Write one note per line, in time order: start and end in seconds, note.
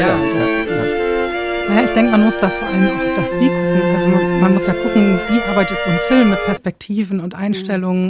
0.00 0.66 A3
0.00 0.66 E4
0.00 0.64 C#5
0.00 0.33 A5
0.34 0.66 G5
0.64 0.97 D4
0.64 2.65 F4
0.64 1.30 A4
0.64 1.98 F5
0.97 1.30 C4
1.32 1.64 A#3
1.32 2.64 D5
1.64 1.97 A3
1.98 2.67 A#3
1.98 3.30 G5
2.64 3.31 C4
2.64 3.29 E4
2.64 5.27 C5
3.29 4.62 F3
3.29 5.23 F4
3.29 4.61 A5
4.61 5.28 A3
4.61 6.57 F5
5.23 6.57 A#3
5.23 6.22 A#4
5.23 6.57 D5
6.28 6.57 G#4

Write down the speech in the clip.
ja, das, ja, ja. Naja, ich denke, man muss da vor allem auch das Wie gucken. Also man, man muss ja gucken, wie arbeitet so ein Film mit Perspektiven und Einstellungen